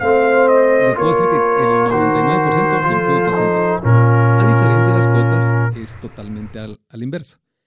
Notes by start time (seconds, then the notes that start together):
0.00 A3 C4 C5 F5
0.48 D#5
0.94 A#3 F4 A#4 C#5
1.90 D#3 F#4 C5
2.83 F3 F4 A4
3.35 D#4
3.81 A#2 C#4 F4 A#4